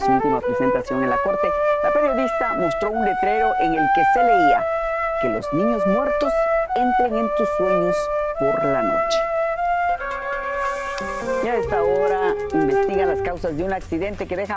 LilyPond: \new Staff \with { instrumentName = "flute" } { \time 4/4 \tempo 4 = 144 g'8 a'8 b'4 cis''4 d''4~ | d''4 e''2 fis''4~ | fis''4 g''4 f''4 e''4~ | e''4 d''2 e''4 |
fis''4 d''2. | e''2. f''4 | cis''2. c''8 ais'8 | gis'2 g'2 | }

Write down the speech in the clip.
su última presentación en la corte, la periodista mostró un letrero en el que se leía que los niños muertos entren en tus sueños por la noche. Y a esta hora investigan las causas de un accidente que deja